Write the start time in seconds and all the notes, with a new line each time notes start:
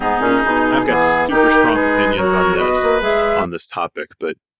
0.00 G#2 B3 D#4 G#4
0.20 A#2 C#4
0.44 B2 D#4
0.86 E3 B3 G#4
1.28 D#3 D#4 G4 A#4
1.73 G#3 G#4 B4
2.15 F#3 F#4 A#4 C#5
2.58 B3 B4 D#5
2.82 A#3
3.00 G#3 G#4 E5